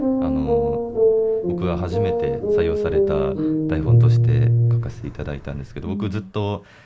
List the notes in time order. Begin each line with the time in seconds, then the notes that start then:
0.00 C4
0.45 A#3
0.95 A3
1.42 F3
1.92 A#3
2.41 G#3
2.91 G3
3.34 D#3
3.86 A#2